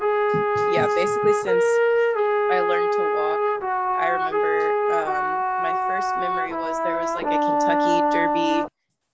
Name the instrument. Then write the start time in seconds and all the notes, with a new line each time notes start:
trombone
0.00 G#4
1.46 A#4
2.15 G#4
3.60 F#4
4.31 G#4
5.06 F#4
6.50 E4
7.23 D4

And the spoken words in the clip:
yeah, basically since I learned to walk I remember um, my first memory was there was like a Kentucky Derby